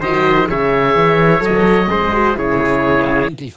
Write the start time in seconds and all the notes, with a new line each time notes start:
0.00 D#3 F#4 C5 D#5
0.46 C#3 G#4 C#5 E5
0.95 E3
1.39 F#3 A4 D#5
1.88 G#3 G#4 C5
2.13 F#4
2.34 C#3 E4 G#4 C#5